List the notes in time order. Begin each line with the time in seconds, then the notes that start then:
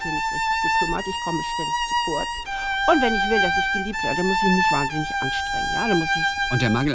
0.00 A5
0.97 A#5
2.45 G5
3.92 A5
4.89 G5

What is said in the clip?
hier nicht richtig gekümmert. Ich komme ständig zu kurz. Und wenn ich will, dass ich geliebt werde, muss ich mich wahnsinnig anstrengen. Ja, dann muss ich. Und der Mangel